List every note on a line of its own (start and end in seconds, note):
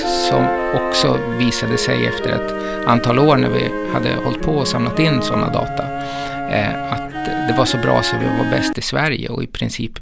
0.00 1.10 C4
0.00 1.08 F4
0.00 1.09 A4
0.00 0.56 F5
0.56 1.10 D#5
1.08 1.62 A#3
1.08 2.19 F4
1.08 3.30 A#4
1.08 2.19 C#5
1.67 2.17 G#3
2.17 3.26 G3
2.17 4.38 D#4
2.17 3.27 D#5
3.27 3.85 G#3
3.27 8.73 G#4
3.27 4.36 C5
3.85 4.38 F#3
4.38 4.93 F3
4.38 5.47 G#3
4.38 4.93 C#5
4.93 5.48 D#3
4.93 5.45 D#5
5.45 7.65 C#3
5.45 7.10 C#4
5.45 7.09 F5
7.11 7.65 D#4
7.11 7.65 F#5
7.65 8.19 C#4
7.65 8.20 F4
7.65 8.73 G#5
8.19 8.73 C4
8.19 8.73 D#4